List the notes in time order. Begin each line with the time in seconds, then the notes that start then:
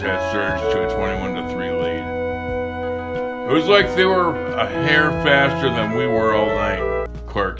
0.00 C#4 E4 C#5 G#5
0.60 A3 F#5
1.19 B3 D#4 B4
4.70 E3 E4 G#5
5.89 A3 C#5 E5
6.47 A4
6.78 G4 B4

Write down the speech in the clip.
had surged to a 21 to 3 lead. It was like they were a hair faster than we were all night, Clark